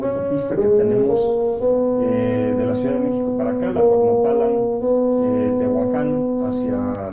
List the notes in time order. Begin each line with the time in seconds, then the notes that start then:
0.01 C#4
0.56 G#3
1.08 A#3
1.60 B3
3.75 A#3
4.81 B3